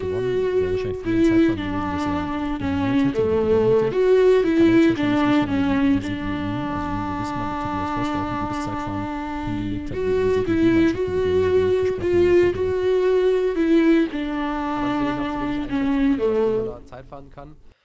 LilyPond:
\new Staff \with { instrumentName = "viola" } { \time 4/4 \tempo 4 = 115 fis'2 e'4 d'4~ | d'4 cis'4 a4. fis'8~ | fis'8 e'4 d'4 cis'4 d'8~ | d'1~ |
d'2. fis'4 | e'4 fis'2 f'4 | fis'2 e'4 d'4~ | d'2 cis'4 a4 | }